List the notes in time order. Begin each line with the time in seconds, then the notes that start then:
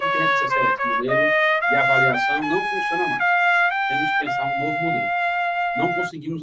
0.00 C#5
0.50 C5
0.78 C#5
1.08 D#5
1.61 F5
2.13 G5
2.41 G#5
3.19 F5
3.70 G5
4.26 F5